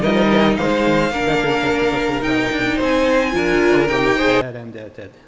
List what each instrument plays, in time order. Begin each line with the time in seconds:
0.00 cello G3, viola D#4, violin A#4 D#5
0.56 cello G#3, violin C5 F5
1.10 cello A#3, viola D4, violin A#4
2.21 cello D#4, viola D#4, violin G5
2.52 cello D4
2.75 cello C4, violin C5
2.82 violin G#5
3.31 cello D4, viola F4, violin A#4
3.87 cello D#4, viola G4, violin G5
4.17 viola G#4, violin C5